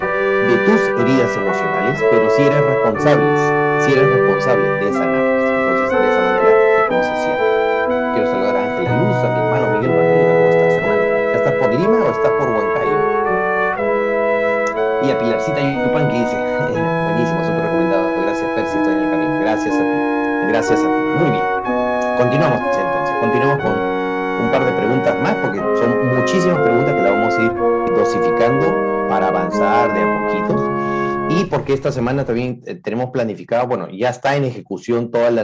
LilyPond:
<<
  \new Staff \with { instrumentName = "trumpet" } { \time 4/4 \tempo 4 = 61 d''4 e''2 d''4~ | d''4 e''4 fis''8 e''8 g''4 | fis''2 e''2 | cis''4. d''8 e''4 fis''4~ |
fis''4 gis''2.~ | gis''4 fis''4 gis''2 | fis''2 dis''4 f''4 | cis''2 c''4 cis''4 | }
  \new Staff \with { instrumentName = "horn" } { \time 4/4 b'2 cis''4 a'4 | b'4 c''2 b'4~ | b'4. a'8 gis'4 b'4 | a'2 b'4 cis''4 |
b'1 | ais'2 dis''4 cis''8 gis'8 | ais'2 gis'8 fis'8 f'4~ | f'4 dis'2 f'4 | }
  \new Staff \with { instrumentName = "trombone" } { \time 4/4 g'4. fis'8 e'4 fis'4 | g'2 a'4 dis'8 e'8~ | e'4 dis'4 b4 e'4~ | e'4 fis'4 e'2 |
dis'4 e'2. | f'4 fis'2 f'4 | cis'2 c'2 | ais2 gis2 | }
  \new Staff \with { instrumentName = "tuba" } { \time 4/4 g2 a4 d4 | g4 c'4 b8 a8 b8 a8 | b4 b,4 e4 gis4 | a4 gis8 fis8 gis4 a4 |
b4 e4 e'4 dis'4 | d'4 dis'8 cis'8 b4 cis'4 | fis2 gis4 a4 | ais4 g4 gis4 cis4 | }
>>